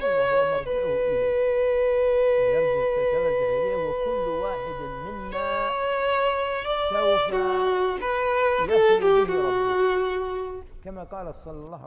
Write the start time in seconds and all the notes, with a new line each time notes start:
0.00 C#5
0.65 B4
5.31 C#5
6.65 D5
7.31 F#4
8.01 B4
8.68 A4
9.01 G4
9.28 F#4